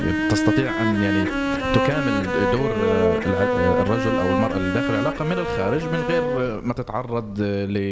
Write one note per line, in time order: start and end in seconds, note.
0.00 0.65 D#4
0.66 0.94 E4
0.94 1.27 D#4
1.29 1.60 C#4
1.60 1.91 C4
1.91 2.24 C#4
2.24 2.56 B3
2.57 3.22 A3
3.23 3.87 B3
3.87 4.51 C4
4.51 5.15 C#4
5.16 5.80 A#3
5.80 6.45 B3